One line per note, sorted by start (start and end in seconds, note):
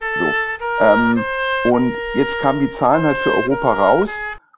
0.00 0.59 A4
0.60 1.15 A#4
1.15 1.72 C5
1.72 2.89 A#4
2.92 3.50 C5
3.50 4.06 A#4
4.06 4.35 G#4